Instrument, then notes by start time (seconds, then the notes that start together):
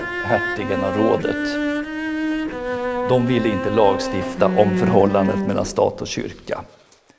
cello
0.00 F4
0.57 C4
1.21 D4
1.83 D#4
2.51 B3
3.13 C4
4.36 F#3
4.99 G3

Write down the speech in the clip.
hertigen och rådet. De ville inte lagstifta om förhållandet mellan stat och kyrka.